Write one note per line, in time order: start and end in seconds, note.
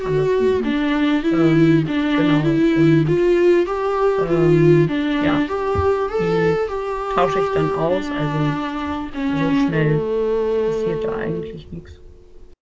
0.00 0.61 F#4
0.63 1.22 D4
1.22 1.83 E4
1.87 2.43 D4
2.43 3.04 E4
3.07 3.66 F4
3.66 4.26 G4
4.28 4.88 F4
4.88 5.48 D4
5.48 6.09 G4
6.09 6.68 A4
6.68 7.88 G4
7.88 9.10 D4
9.13 9.71 C#4
9.71 11.53 A3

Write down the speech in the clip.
Alles. Mhm. Ähm, genau. Und ähm, ja, die tausche ich dann aus. Also so schnell passiert da eigentlich nichts.